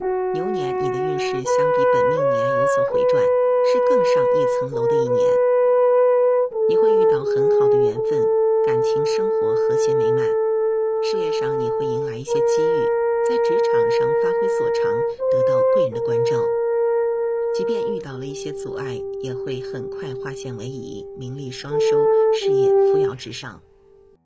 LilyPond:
\new Staff \with { instrumentName = "horn" } { \time 4/4 \tempo 4 = 83 fis'2 b'4 cis''4 | b'2~ b'8 ais'8 b'4~ | b'4 a'4 gis'4 a'4~ | a'1~ |
a'4 ais'2.~ | ais'4 c''4 ais'2~ | ais'4 g'2.~ | g'2 a'4 g'4 | }